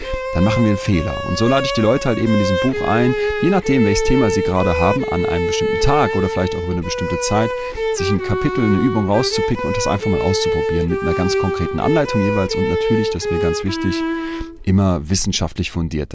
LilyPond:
\new Staff \with { instrumentName = "violin" } { \time 4/4 \tempo 4 = 132 c''2 cis''2~ | cis''4 c''4 gis'2 | a'2 b'4 a'4~ | a'2. b'4~ |
b'4 a'8 g'8 fis'2 | g'8 a'8 b'4 a'2 | g'2 a'8 b'4 a'8~ | a'4 gis'4 e'2 | }